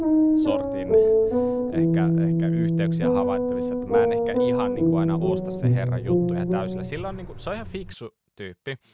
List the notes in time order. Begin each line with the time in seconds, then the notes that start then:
0.00 D#4
0.45 C#4
0.89 A3
1.30 B3
1.72 E3
3.01 B3
3.90 A#3
4.33 B3
4.77 E3
5.21 F#3
5.62 B2
6.08 F3
6.47 F#3